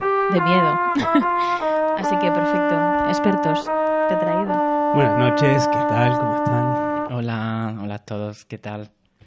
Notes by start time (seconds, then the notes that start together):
0.01 G4
0.38 F4
1.02 E4
1.21 F4
1.60 D#4
2.02 D4
3.65 D#4
4.46 D4